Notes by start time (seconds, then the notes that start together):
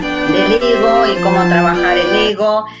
0.00 B3 D4 D5 G5
0.59 C4 G4 C5 E5
1.15 F3 F4 A5
1.74 B3 D5 G5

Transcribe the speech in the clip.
del ego y cómo trabajar el ego.